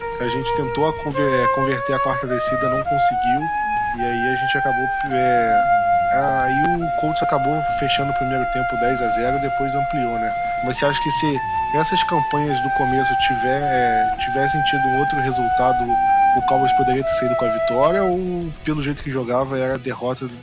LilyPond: \new Staff \with { instrumentName = "flute" } { \time 4/4 \tempo 4 = 106 ais'2 c''4 cis''4 | dis''4 f''8 fis''8 gis''4 g''4~ | g''4 f''2 g''4 | f''1~ |
f''2. ais''4 | a''2 g''2 | fis''4 g''2 fis''4 | g''4 fis''4 e''2 | }